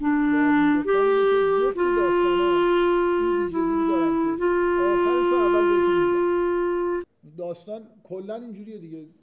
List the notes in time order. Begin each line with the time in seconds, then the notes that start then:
0.00 D4
0.85 G4
1.75 F4
3.50 E4
4.38 F4